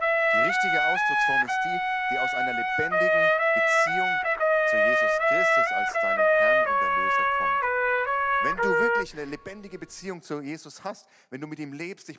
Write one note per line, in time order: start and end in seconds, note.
0.00 0.48 E5
0.48 0.95 F#5
0.95 1.43 G#5
1.47 2.91 F#5
2.91 3.38 D#5
3.38 3.87 E5
3.87 4.23 F#5
4.24 4.36 E5
4.39 5.19 D#5
5.19 5.66 E5
5.66 5.90 F#5
5.94 6.17 E5
6.17 6.65 D#5
6.66 7.62 C#5
7.62 8.06 B4
8.06 8.54 C#5
8.58 9.06 A#4